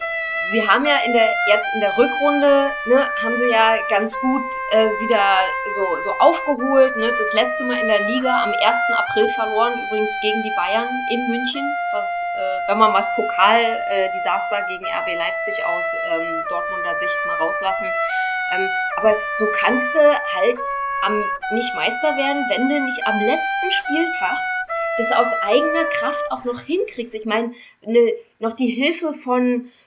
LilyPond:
\new Staff \with { instrumentName = "trumpet" } { \time 4/4 \tempo 4 = 73 e''4 f''4 g''4 d''4~ | d''4 c''2. | d''4 dis''4 f''4 g''4~ | g''2 f''2~ |
f''2 e''2 | d''4. e''8 fis''4 d''4~ | d''4 cis''4 fis''2 | g''4 fis''4 e''4 d''4 | }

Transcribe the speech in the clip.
Sie haben ja in der, jetzt in der Rückrunde, ne, haben sie ja ganz gut äh, wieder so, so aufgeholt. Ne? Das letzte Mal in der Liga am 1. April verloren, übrigens gegen die Bayern in München. Das, äh, wenn man mal das Pokal-Desaster äh, gegen RB Leipzig aus ähm, Dortmunder Sicht mal rauslassen. Ähm, aber so kannst du halt am, nicht Meister werden, wenn du nicht am letzten Spieltag das aus eigener Kraft auch noch hinkriegst. Ich meine, ne, noch die Hilfe von,